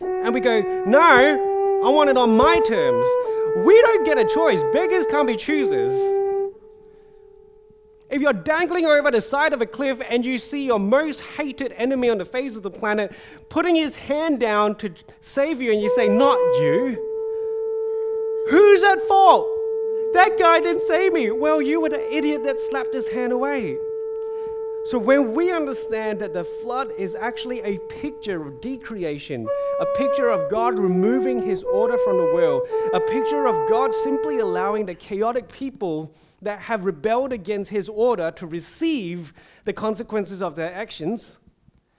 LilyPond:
\new Staff \with { instrumentName = "horn" } { \time 4/4 \tempo 4 = 55 fis'4 g'4 a'8 b'8 a'4~ | a'4 g'4 a'2~ | a'1~ | a'2~ a'8 b'4 a'8~ |
a'1~ | a'1~ | a'2. cis''4 | fis'4 b'4 a'2 | }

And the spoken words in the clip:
and we go, no, I want it on my terms. We don't get a choice. Beggars can't be choosers. If you're dangling over the side of a cliff and you see your most hated enemy on the face of the planet putting his hand down to save you, and you say, Not you, who's at fault? That guy didn't save me. Well, you were the idiot that slapped his hand away. So, when we understand that the flood is actually a picture of decreation, a picture of God removing his order from the world, a picture of God simply allowing the chaotic people that have rebelled against his order to receive the consequences of their actions,